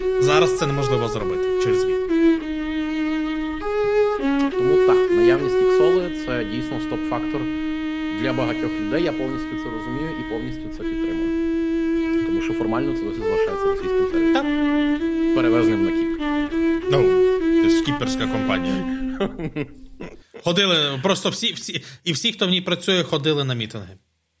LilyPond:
\new Staff \with { instrumentName = "viola" } { \time 4/4 \tempo 4 = 100 fis'4 gis'4 fis'4. e'8 | dis'2 gis'4 cis'8 fis'8~ | fis'8 f'8 fis'4 dis'2~ | dis'1~ |
dis'2 e'2~ | e'2 a'8 g'8 fis'8 e'8 | d'4 e'2 d'8 e'8 | fis'4 e'8. d'16 c'2 | }